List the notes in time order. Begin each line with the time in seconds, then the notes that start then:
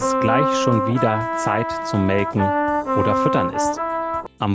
0.00 C4
0.94 E4
2.38 D4
2.85 C4
3.52 D4
3.76 E4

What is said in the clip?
es gleich schon wieder Zeit zum Melken oder Füttern ist. Am